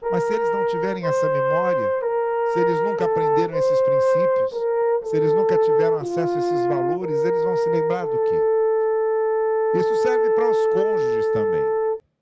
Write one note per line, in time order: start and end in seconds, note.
0.01 1.01 A#4
1.01 2.01 C5
2.01 2.97 A#4
2.97 3.47 A4
3.51 4.51 C5
4.52 5.02 A#4
5.02 6.00 A4
6.00 7.00 F4
7.01 8.00 A#4
8.00 12.00 A4